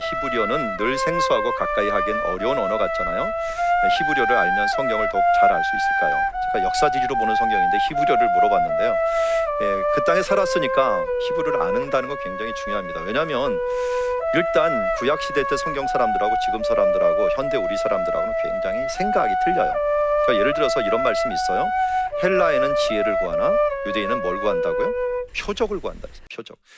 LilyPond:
\new Staff \with { instrumentName = "flute" } { \time 4/4 \tempo 4 = 76 e''4 c''4 d''4 e''4~ | e''8 f''8 g''4 e''8 f''8 g''4 | fis''4 g''4 f''4 e''4 | d''4 c''4 b'4 cis''4~ |
cis''4 b'4 e''4 cis''4 | fis''4 d''4 e''2 | fis''4 d''4 e''4 fis''4 | d''4 e''8 d''8 cis''4 b'4 | }